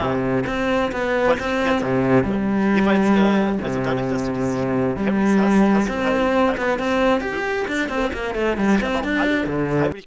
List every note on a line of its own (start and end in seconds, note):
0.00 0.44 C3
0.46 0.91 C4
0.92 1.37 B3
1.39 1.82 C4
1.82 2.23 C3
2.23 3.59 G3
3.61 4.96 C3
4.96 5.86 G3
5.87 6.55 C4
6.57 6.78 B3
6.78 7.21 C4
7.21 7.66 G4
7.67 7.88 D4
7.88 8.11 C4
8.13 8.34 A#3
8.34 8.57 A3
8.57 8.79 G3
8.81 9.03 C4
9.03 9.46 D4
9.46 9.91 D3